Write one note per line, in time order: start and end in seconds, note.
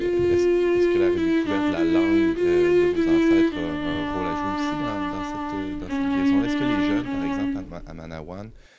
0.00 1.17 F4
1.17 1.45 E4
1.45 1.75 D4
1.76 2.35 E4
2.36 2.94 F4
2.95 3.51 E4
3.51 5.86 D4
5.89 6.44 C#4
6.44 7.03 D4
7.04 7.63 C#4